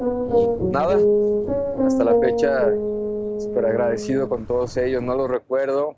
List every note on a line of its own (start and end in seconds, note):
0.00 0.29 B3
0.30 0.59 A#3
0.61 0.88 F#3
0.88 1.45 G#3
1.47 1.76 C#4
1.77 2.05 C4
2.05 2.58 A#3
2.58 4.31 G#3